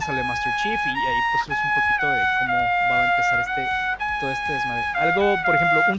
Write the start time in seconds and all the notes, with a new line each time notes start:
0.00 G#5
0.94 A#5
1.49 G#5
1.98 F#5
2.47 F5
3.46 F#5
3.98 G#5
4.94 F5
5.20 F#5
5.44 F5